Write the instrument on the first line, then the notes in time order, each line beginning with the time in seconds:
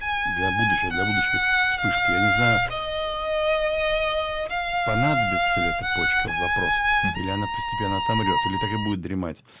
violin
0.00 G#5
0.90 F#5
1.77 F5
2.69 D#5
4.49 F5
5.82 F#5
6.27 G#5
7.14 A#5